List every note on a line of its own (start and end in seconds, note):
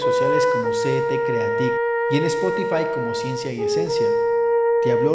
0.00 0.63 B4
0.63 3.54 A#4
3.57 3.86 G#4
3.86 5.14 A#4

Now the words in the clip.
sociales como CET Creatic y en Spotify como Ciencia y Esencia. Te habló